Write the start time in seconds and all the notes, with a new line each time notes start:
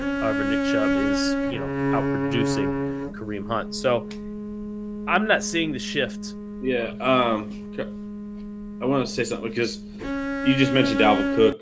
0.00 C#4
1.53 C#3
3.07 G#3
10.03 C#4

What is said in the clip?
However, Nick Chubb is, you know, outproducing Kareem Hunt. So I'm not seeing the shift. Yeah. Um, I want to say something because you just mentioned Dalvin Cook.